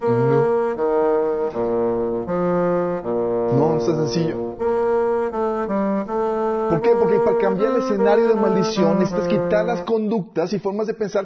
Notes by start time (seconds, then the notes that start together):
0.00 A#3
0.76 D#3
1.52 A#2
2.26 F3
3.02 A#2
4.58 A#3
5.31 A3
5.67 G3
6.06 A3
6.80 A#3
7.57 C4
7.97 A#3
8.33 A3
8.75 G3
9.09 F3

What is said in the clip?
No. No, no es tan sencillo. ¿Por qué? Porque para cambiar el escenario de maldición necesitas quitar las conductas y formas de pensar